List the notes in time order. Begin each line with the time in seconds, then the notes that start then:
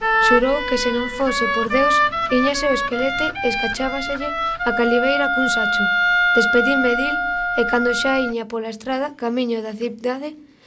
0.00 A4
0.41 B4
1.25 C#5
1.69 D5
2.11 E5
2.29 D5
2.53 C#5
2.91 F5
3.34 G5
3.77 F5
4.19 E5
4.58 F5